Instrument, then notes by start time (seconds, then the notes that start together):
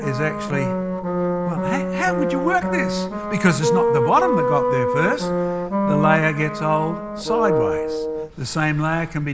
bassoon
0.00 G#3
0.50 F#3
1.02 F3
1.55 F#3
2.05 F3
2.61 F#3
3.09 G#3
3.61 A#3
4.13 B3
5.18 F3
5.69 G3
6.19 G#3
7.24 D#3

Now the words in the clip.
is actually, well, how, how would you work this? Because it's not the bottom that got there first. The layer gets old sideways. The same layer can be